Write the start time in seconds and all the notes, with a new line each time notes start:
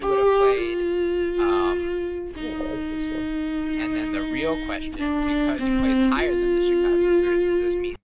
0.02 G4
0.57 F4
2.35 D#4
4.98 D4
5.59 C4
6.16 F4